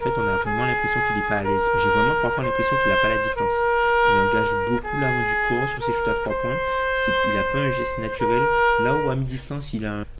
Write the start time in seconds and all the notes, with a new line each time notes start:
0.00 A#4
0.45 G#4
1.44 A#4
2.42 C5
3.36 A#4
4.83 G#4
5.80 A#4
6.29 C5
8.19 A#4